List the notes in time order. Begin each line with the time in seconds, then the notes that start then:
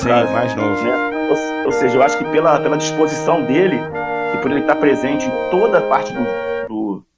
0.00 C4 D#4 C5 G#5
0.56 D4 F4 A#4 F5
1.11 D#4 G5
1.67 A#3 D4 F5
2.22 D#3 D#4 G5
3.90 A#3 D4 F5
4.44 D#4 G5
4.50 D#4
4.76 D4
5.02 C4 C5
5.31 A#3
5.58 G#3
6.13 A#3 A#4 C#5